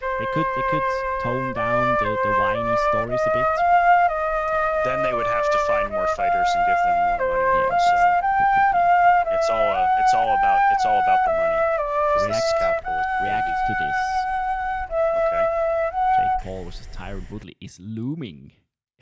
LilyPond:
\new Staff \with { instrumentName = "flute" } { \time 4/4 \tempo 4 = 117 c''2. d''4 | c''4 d''4 dis''4 f''4 | dis''2 d''4. dis''8 | f''2 c''4 f''4 |
g''4 f''4 e''4 fis''4 | g''4 fis''4 e''4 d''4 | e''4 fis''2.~ | fis''4 e''2 fis''4 | }